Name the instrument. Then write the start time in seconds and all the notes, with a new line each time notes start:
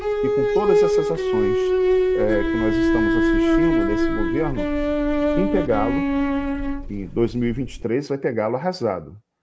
viola
0.00 G#4
1.15 F#4
2.27 E4
4.55 D4
5.69 C#4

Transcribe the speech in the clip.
que, com todas essas ações é, que nós estamos assistindo desse governo, quem pegá-lo em 2023 vai pegá-lo arrasado.